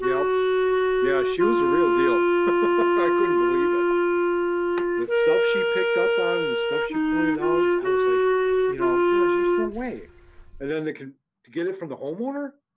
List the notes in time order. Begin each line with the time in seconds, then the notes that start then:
0.00 F#4
1.36 F4
5.07 A#4
6.90 D#4
7.38 F4
7.81 F#4
8.78 F4